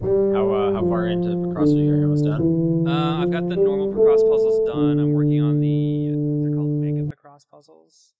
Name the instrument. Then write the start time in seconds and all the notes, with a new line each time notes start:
tuba
0.01 G3
0.79 F3
1.56 D3
2.38 E3
3.17 F3
3.55 G3
3.96 A3
4.73 D3